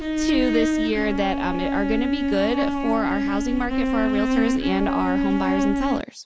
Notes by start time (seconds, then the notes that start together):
0.00 D#4
0.94 C#4
3.68 C4
4.62 C#4